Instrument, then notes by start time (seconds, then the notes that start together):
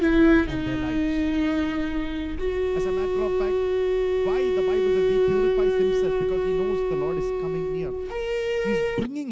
viola
0.00 E4
0.47 D#4
2.38 F#4
8.10 A#4